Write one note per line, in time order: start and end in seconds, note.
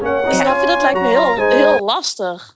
0.00 0.25 A#3
0.00 0.23 C#4
0.00 1.37 C#5
0.00 0.48 F#5
0.25 0.48 C4
0.25 0.47 D#4
0.47 0.93 C#4
0.47 0.92 F4
0.47 0.93 G#5
0.93 1.36 F#3
0.93 1.14 F#4
0.93 1.38 A#5
1.14 1.37 F4
1.36 1.79 G#3
1.36 1.79 D#4
1.36 1.79 C5
1.36 1.79 G#5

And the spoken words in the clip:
ja. snap je, dat lijkt me heel, heel lastig.